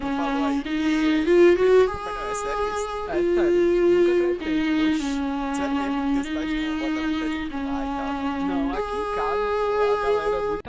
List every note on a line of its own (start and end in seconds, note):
0.00 0.62 C#4
0.65 1.26 D#4
1.26 1.55 F4
1.55 1.87 F#4
1.87 3.12 G#4
3.12 4.38 F4
4.40 4.99 D#4
4.99 6.24 C#4
6.24 7.49 D#4
7.51 8.73 C#4
8.73 10.61 G#4